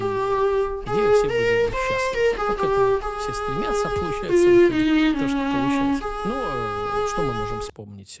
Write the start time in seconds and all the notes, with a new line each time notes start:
0.00 G4
0.86 G#4
1.29 A#4
1.72 C5
2.14 A#4
2.37 G#4
2.57 G4
3.01 G#4
4.28 F4
4.71 D#4
5.14 C#4
6.00 G#4